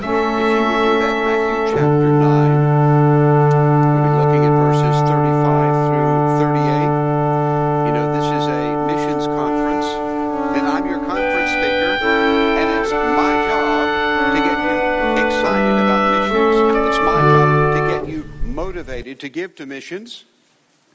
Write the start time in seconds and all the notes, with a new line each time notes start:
0.00 A3 C#4 A4 E5
1.72 D3 D4 F#5
9.44 D4
10.29 C#4
11.13 B3 B4 G5
11.98 C#4 E4 A4
12.85 D4 F#5
14.15 C#4
14.56 B3 B4
15.00 A3
15.44 G3 E5
16.28 A3 C#4 A4
16.73 D5
17.15 D3 F#4